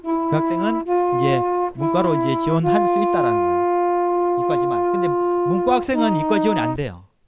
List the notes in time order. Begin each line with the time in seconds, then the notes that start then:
0.00 E4
0.83 F4
1.75 E4
2.59 F4
5.90 D#4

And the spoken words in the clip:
그 학생은 이제 문과로 이제 지원할 수 있다라는 거예요. 이과지만. 근데 문과 학생은 이과 지원이 안 돼요.